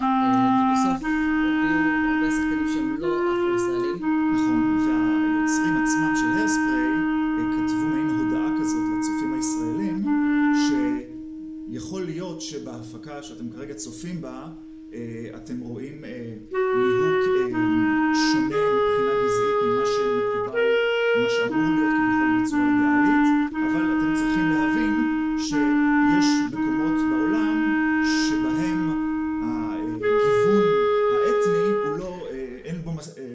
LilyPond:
\new Staff \with { instrumentName = "clarinet" } { \time 4/4 \tempo 4 = 60 c'4 dis'2 f'4 | dis'1~ | dis'2 d'4 dis'4~ | dis'1~ |
dis'8 fis'4 dis'4 gis'4.~ | gis'8 ais'4 dis'4 d'4 dis'8~ | dis'4. d'4 dis'4.~ | dis'2 gis'2 | }